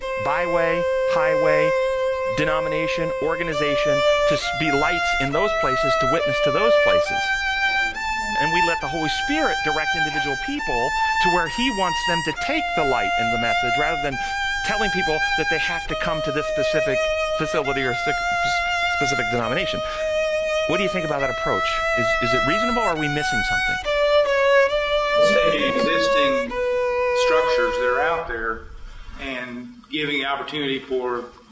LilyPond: \new Staff \with { instrumentName = "violin" } { \time 4/4 \tempo 4 = 68 c''1 | d''4 f''4 e''4 d''4 | g''4 a''4 g''2 | a''4 ais''4 f''2 |
g''2 dis''2 | f''2 dis''2 | e''2 fis''4 d''8 cis''8 | d''4 cis''4 b'2 | }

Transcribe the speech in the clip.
byway, highway, denomination, organization to be lights in those places to witness to those places. And we let the Holy Spirit direct individual people to where He wants them to take the light and the message rather than telling people that they have to come to this specific facility or specific denomination. What do you think about that approach? Is, is it reasonable or are we missing something? It's taking existing structures that are out there and giving the opportunity for